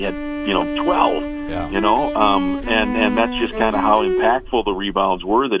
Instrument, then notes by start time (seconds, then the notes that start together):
viola
0.00 D4
1.73 E4
1.96 D4
2.17 C#4
2.63 B3
3.52 A3
3.71 C#4
3.95 F#4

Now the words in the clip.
had, you know, 12 Yeah. you know um and and that's just kind of how impactful the rebounds were that